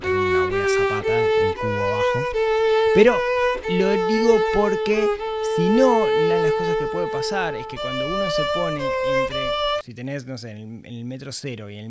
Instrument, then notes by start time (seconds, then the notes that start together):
violin
0.02 F#4
0.50 G4
1.03 A4
1.56 B4
2.33 A4
3.06 B4
3.63 A4
4.93 G#4
5.18 A4
7.76 D5
8.78 C5
9.31 D5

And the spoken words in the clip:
Tener una buena zapata, un cubo abajo. Pero lo digo porque si no, una de las cosas que puede pasar es que cuando uno se pone entre, si tenés, no sé, en el, metro 0 y en el